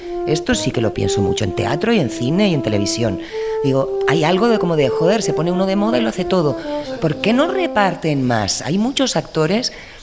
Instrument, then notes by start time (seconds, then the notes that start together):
horn
0.00 F4
0.47 D#4
0.72 F4
0.93 G4
1.40 F4
1.92 E4
3.30 A4
3.79 G4
4.25 F4
4.46 G4
4.73 A4
5.20 G4
5.42 F4
5.66 E4
6.15 F4
6.40 E4
6.62 D4
6.85 C4
6.96 A#3
7.08 C4